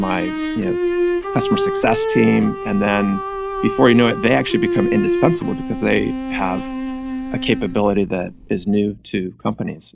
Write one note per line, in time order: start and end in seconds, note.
0.00 0.59 D#4
0.62 1.22 F4
1.23 1.82 G4
1.82 2.42 A4
2.42 4.50 G4
4.50 5.39 F4
5.41 7.78 C4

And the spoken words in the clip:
my you know customer success team?" And then before you know it, they actually become indispensable because they have a capability that is new to companies.